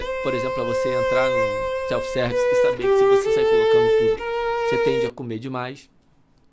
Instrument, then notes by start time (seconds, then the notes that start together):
violin
0.00 C5
2.30 B4
2.82 G4
3.24 A4
4.18 A#4